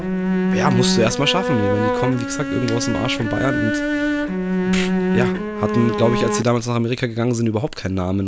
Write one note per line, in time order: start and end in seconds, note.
0.00 1.07 F#3
1.09 2.12 B3
2.12 3.19 C#4
3.22 4.28 D4
4.28 5.35 F#3
5.37 6.42 G#3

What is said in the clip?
ja, musst du erstmal schaffen. Ich meine, die kommen, wie gesagt, irgendwo aus dem Arsch von Bayern und pff, ja, hatten, glaube ich, als sie damals nach Amerika gegangen sind, überhaupt keinen Namen